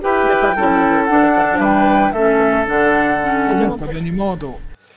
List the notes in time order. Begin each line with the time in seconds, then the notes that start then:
0.00 E4 G4 B4 G5
0.55 C#4 E4 A4
1.04 D4 F#5
1.58 G3 B4 G5
2.12 A3 C#4 A4 E5
2.65 D3 D4 F#5
3.22 C#4